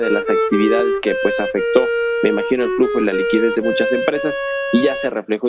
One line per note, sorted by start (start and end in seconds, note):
0.01 0.24 A#4
0.24 0.50 A4
0.50 1.01 G4
1.04 1.55 C5
1.55 2.55 A#4
2.55 2.81 F#4
2.81 3.06 G#4
3.08 3.59 A#4
3.60 4.11 C5
4.11 5.11 C#5